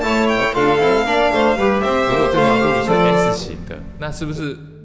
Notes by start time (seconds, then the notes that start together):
0.00 A3 E4 C#5 A5
0.28 G5
0.53 D4 F4 A4 F5
0.79 C4 E4
1.05 A#3 D4 D5
1.32 A3 C5
1.56 G3 G4 B4
1.80 C4 C5 E5
2.07 A#3
2.33 A3 F4 F5
2.60 G4
2.86 F3 A4 D5